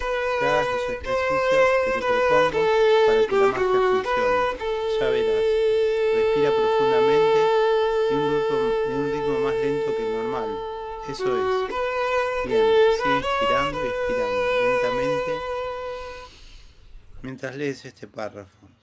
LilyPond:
\new Staff \with { instrumentName = "violin" } { \time 4/4 \tempo 4 = 118 b'2 c''2 | b'4 a'4. g'8 fis'4 | b'4 a'2.~ | a'1~ |
a'1~ | a'2 fis'4 b'4~ | b'8 a'4 b'8 cis''4 b'4~ | b'1 | }